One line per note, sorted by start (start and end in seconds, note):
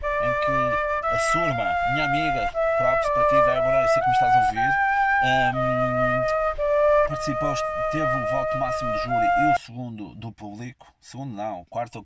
0.02 1.02 D5
1.02 1.51 E5
1.51 2.52 F5
2.53 3.03 E5
3.03 3.54 D5
3.54 4.00 E5
4.00 4.51 F#5
4.55 5.52 G5
5.52 6.53 D#5
6.57 7.07 D5
7.08 9.08 D#5
9.08 9.57 F5